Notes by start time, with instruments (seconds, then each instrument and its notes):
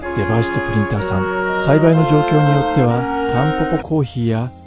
0.00 bassoon C#3, clarinet F4, oboe G#4, flute C#5
0.96 bassoon F#3, clarinet F#4, oboe A#4
1.45 flute D#5
1.91 bassoon A3, clarinet F4, oboe C5, flute F5
2.41 clarinet D#4
2.86 bassoon A#3, clarinet C#4, oboe A#4, flute F#5
3.32 bassoon C4, clarinet D#4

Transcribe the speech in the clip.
デバイスとプリンターさん。栽培の状況によってはタンポポコーヒーや